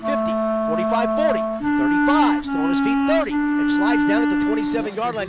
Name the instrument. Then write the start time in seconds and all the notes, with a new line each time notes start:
clarinet
0.00 A3
1.60 D4
2.43 C#4
3.29 D4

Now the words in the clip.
50, 45 40, 35, still on his feet 30, and slides down at the 27 yard line.